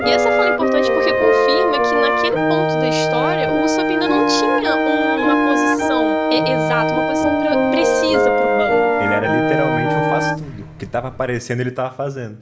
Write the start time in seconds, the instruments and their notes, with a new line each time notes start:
0.00 tuba B3, trombone G#4, horn D5, trumpet F5
0.58 tuba C4, trombone G4, horn C5, trumpet D#5
0.85 tuba A#3
1.16 tuba A3, trombone F4
1.72 tuba A#3, horn A#4, trumpet D5
2.31 tuba D#3, trombone D#4, trumpet G5
3.50 tuba D#4
4.03 tuba D4, trombone F4, trumpet G#5
4.62 trombone D#4, tuba D#4, trumpet G5
5.17 tuba D4, trombone F4, trumpet G#5
5.78 trombone D#4, tuba D#4, trumpet G5
6.36 tuba D#3
6.92 tuba D#4
7.22 tuba D4
7.49 tuba C4, horn C5
7.79 tuba A#3
8.08 tuba G#3, trumpet F5
8.66 tuba A#3, trombone D4, horn A#4
9.22 tuba D#3, trombone D#4, trumpet G5
9.82 trombone D4